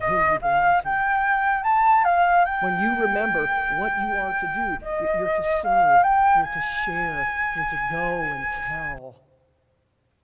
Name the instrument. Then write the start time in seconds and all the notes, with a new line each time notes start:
flute
0.00 D#5
0.41 F5
0.84 G5
1.63 A5
2.04 F5
2.45 G5
4.81 D#5
5.63 F5
6.03 G5
6.42 G#5